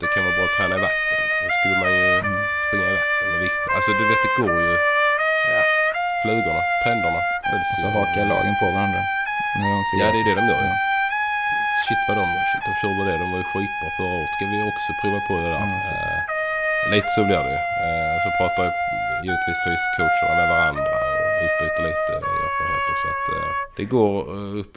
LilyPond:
\new Staff \with { instrumentName = "trumpet" } { \time 4/4 \tempo 4 = 81 d''4 dis''4 f''8 dis''8 d''4~ | d''4 c''4 d''4 dis''4 | f''2 g''2~ | g''8 gis''8 ais''4 g''4 gis''4 |
g''4 gis''2.~ | gis''2 dis''4 f''4~ | f''2 fis''4 f''4 | dis''2 cis''2 | }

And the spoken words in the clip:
det kan vara bra att träna i vatten. Då skulle man ju springa i vatten med vikt. Alltså du vet det går ju... Ja, flugorna, trenderna följs Och ju så av- hakar lagen på varandra. När de ser Ja, det är det de gör ju. Ja. Shit vad de, shit, de körde det. De var ju skitbra förra året. Ska vi också prova på det där? Ja. Eh, Lite så blir det ju. Eh, så pratar ju givetvis fyscoacherna med varandra och utbyter lite erfarenheter. Så att eh, det går eh, upp